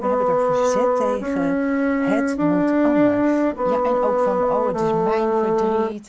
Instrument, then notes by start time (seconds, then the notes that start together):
bassoon
0.00 B3
1.20 C#4
2.37 D4
3.56 B3
4.73 A3